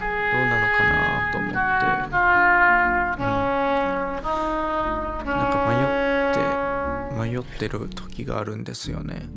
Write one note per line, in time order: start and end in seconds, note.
0.00 1.53 G#4
1.53 2.06 F#4
2.11 3.16 F4
3.17 4.22 C#4
4.22 5.24 D#4
5.24 7.34 C#4